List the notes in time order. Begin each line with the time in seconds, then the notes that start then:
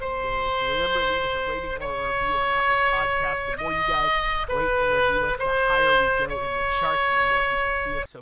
0.00 C5
1.80 C#5
3.57 D#5
4.48 B4
5.39 C5
6.28 C#5